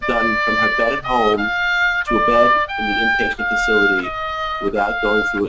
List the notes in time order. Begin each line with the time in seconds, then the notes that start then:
0.01 D5
1.03 D#5
1.37 F5
2.06 D5
2.68 G5
3.38 F5
4.02 D#5
4.74 F5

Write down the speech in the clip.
done from her bed at home to a bed in the inpatient facility without going through